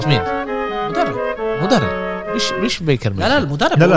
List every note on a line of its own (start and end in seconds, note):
0.00 0.23 D#4
0.00 0.43 A4
0.00 0.22 C5
0.00 0.45 F#5
0.24 0.46 C#4
0.24 0.46 C#5
0.43 0.68 C4
0.43 1.33 G#4
0.43 0.91 D#5
0.43 0.68 G#5
0.68 0.90 G#3
0.68 0.91 F#5
0.90 1.11 C#4
0.90 1.13 C#5
0.90 1.13 E5
1.11 1.34 B3
1.11 1.35 C5
1.11 1.37 D#5
1.35 1.57 A3
1.35 2.23 A4
1.35 2.24 C#5
1.35 1.57 E5
1.57 1.80 G#3
1.57 1.79 F#5
1.80 2.25 F#3
1.80 2.69 D#5
2.23 2.70 G#3
2.23 2.46 G#4
2.23 2.71 C5
2.48 2.70 F#4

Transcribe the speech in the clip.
شت مين؟ المدرب. المدرب. مش مش بيكر لا لا. المدرب لا، لا لا.